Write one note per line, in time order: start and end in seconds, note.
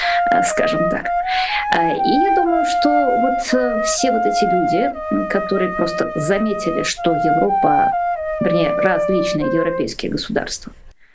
0.00 0.47 F5
0.47 0.97 D#5
1.02 1.22 F5
1.22 1.47 F#5
1.47 1.96 G#5
1.97 2.45 G5
2.45 3.44 F5
3.47 3.96 D#5
3.97 4.93 F5
4.93 6.91 D#5
6.96 7.46 F5
7.47 7.92 G5
7.92 8.16 F5
8.16 8.40 D#5
8.40 9.39 D5
9.39 9.88 C5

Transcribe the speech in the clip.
э, скажем так. Э, и я думаю, что вот э, все вот эти люди, которые просто заметили, что Европа, вернее, различные европейские государства